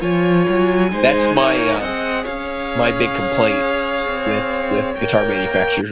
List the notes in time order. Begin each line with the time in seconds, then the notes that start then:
0.00 F3 F4 C#5 G#5
0.49 F#3
0.91 G#3 D#4 C5
1.35 A#3 C#5
1.79 C4 G#4 D#5 F#5
2.23 C#4 C#5 F5
4.06 C4
4.95 A#3 A#4 G5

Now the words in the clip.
That's my um my big complaint with with guitar manufacturers